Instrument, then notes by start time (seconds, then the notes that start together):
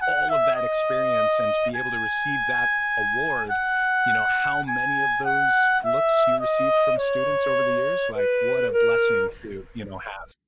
clarinet
0.00 F#5
0.29 E5
0.54 D#5
1.72 G#5
3.48 F#5
4.66 G#5
5.23 F#5
5.82 E5
6.39 D#5
6.97 C#5
8.14 B4
8.71 A#4